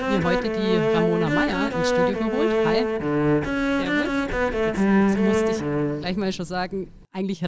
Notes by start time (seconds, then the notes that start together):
0.00 C4
0.22 B3
0.43 A3
1.27 D4
1.51 C#4
1.71 B3
2.13 A3
3.00 D3
3.44 C#4
3.86 D4
4.06 C#4
4.32 B3
4.52 A3
4.76 G3
5.16 A3
5.59 D3